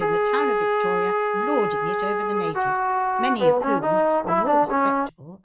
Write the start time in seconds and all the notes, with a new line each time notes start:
0.00 G#4
2.54 F#4
3.39 B3
3.63 C#4
3.82 D#4
4.27 E4
4.46 D4
4.70 C#4